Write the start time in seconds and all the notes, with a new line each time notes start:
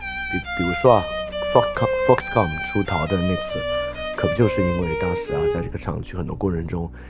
0.00 G5
0.44 F5
0.85 D#5
1.32 D5
1.75 C5
2.20 G5
2.86 F5
3.06 D#5
3.49 D5
3.94 D#5
4.17 D5
4.39 C5
4.81 A#4
5.26 G#4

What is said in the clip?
比比如说啊，Fox Foxcom 出逃的那次，可不就是因为当时啊，在这个厂区很多工人中